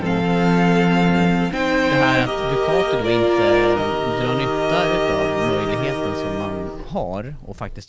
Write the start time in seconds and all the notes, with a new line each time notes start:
0.00 F3 C4 A4 F5
1.52 C4 D#4 C5 G5
2.24 A#3 G4 A#4 D#5
3.03 F4 D5
3.76 D#3 G4 D#5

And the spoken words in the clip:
Och, eh, det här att Ducati då inte eh, drar nytta utav möjligheten som man har och faktiskt